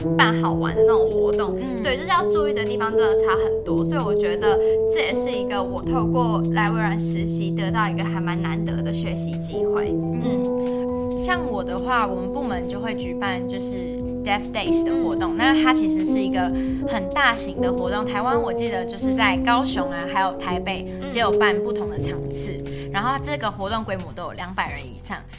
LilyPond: \new Staff \with { instrumentName = "tuba" } { \time 4/4 \tempo 4 = 82 e4 a8 gis8 fis4 gis4 | a4 e8 gis8 a4 b4 | e1~ | e4 gis8 e8 b2~ |
b1 | e'4 dis'4 c'4 cis'4 | b4 ais4 c'4 cis'4 | fis4 gis4 cis2 | }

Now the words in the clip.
办好玩的那种活动，嗯，对，就是要注意的地方真的差很多，所以我觉得这也是一个我透过来微软实习得到一个还蛮难得的学习机会，嗯。像我的话，我们部门就会举办就是 Deaf Days 的活动，嗯、那它其实是一个 很大型的活动。台湾我记得就是在高雄啊，还有台北，只有办不同的场次。嗯、然后这个活动规模都有两百人以上，